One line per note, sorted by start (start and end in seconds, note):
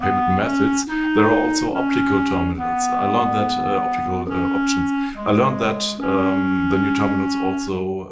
0.00 0.42 B3
0.42 0.85 C#4
0.86 1.71 D#4
1.71 2.56 C#4
2.56 4.26 B3
4.26 5.12 C#4
5.14 5.98 G#3
5.98 7.69 C#4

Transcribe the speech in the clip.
payment methods, there are also optical terminals. I learned that uh, optical uh, options. I learned that um, the new terminals also